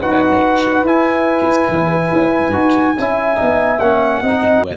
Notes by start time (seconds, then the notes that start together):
0.00 D#4 F#4 B4 F#5
0.82 E4 G#5
1.68 E3
2.11 E4
2.52 D#4 F#4
2.98 C#4 E4 E5
3.35 B3 D#4
3.79 A#3 C#4 F#5
4.22 C4 D#4 D#5